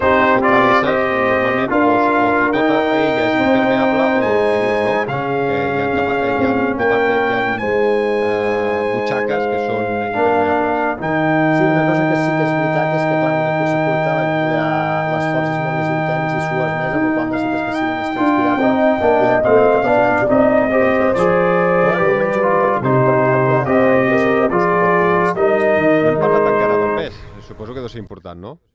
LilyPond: <<
  \new Staff \with { instrumentName = "trumpet" } { \time 4/4 \tempo 4 = 71 c''8 d''8 dis''4 f''4 g''4~ | g''4 gis''4 f''2 | g''4 gis''2 f''4~ | f''4 g''2.~ |
g''1~ | g''8 f''8 g''2 f''4 | dis''4 d''2 c''4 | dis''4 d''4 dis''4 c''4 | }
  \new Staff \with { instrumentName = "horn" } { \time 4/4 g'4 c''4 ais'2 | c''2 gis'2 | ais'4 c''2. | ais'1~ |
ais'1~ | ais'2 dis''4. d''8~ | d''8 c''4. b'4 g'4 | c''8 ais'8 gis'4 ais'4. gis'8 | }
  \new Staff \with { instrumentName = "trombone" } { \time 4/4 dis'8 f'8 g'4 f'4 dis'4~ | dis'2 cis'2~ | cis'4 dis'2. | d'4 dis'2.~ |
dis'1~ | dis'4. f'8 dis'8 d'8 c'8 d'8 | dis'8 g'8 gis'4 g'8 f'8 dis'4 | g'4 f'4 dis'2 | }
  \new Staff \with { instrumentName = "tuba" } { \time 4/4 c'2 d'4 dis'4 | c'4 gis4 cis4 cis'8 c'8 | ais4 gis2. | ais4 dis2.~ |
dis1 | dis'4. d'8 c'8 ais8 a8 b8 | c'4 f4 g4 c4 | c'4 f4 g8 dis8 gis4 | }
>>